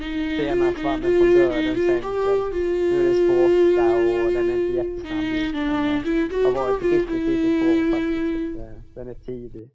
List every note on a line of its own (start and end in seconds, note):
0.00 0.49 D#4
0.49 0.74 F4
0.76 1.01 D#4
1.02 1.50 F4
1.50 1.75 D#4
1.75 2.00 F4
2.02 2.52 G4
2.52 5.04 F4
5.04 5.53 D#4
5.53 6.03 D4
6.04 6.29 E4
6.30 6.55 F#4
6.56 6.81 G4
6.81 7.06 F4
7.08 8.59 E4